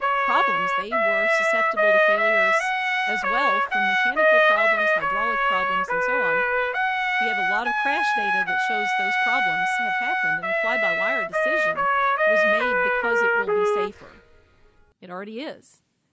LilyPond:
\new Staff \with { instrumentName = "trumpet" } { \time 4/4 \tempo 4 = 138 cis''2 e''2 | dis''4 e''4 fis''4. cis''8~ | cis''8 fis''4 dis''4 e''8 dis''8 cis''8~ | cis''4. b'2 fis''8~ |
fis''4. gis''2 fis''8~ | fis''1 | e''2 dis''4 cis''4 | dis''4 b'4 ais'4 gis'4 | }